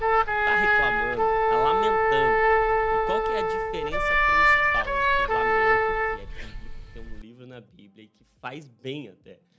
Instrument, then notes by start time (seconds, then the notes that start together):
oboe
0.00 A4
0.26 G#4
1.17 A4
3.91 D5
4.85 C#5
5.28 A4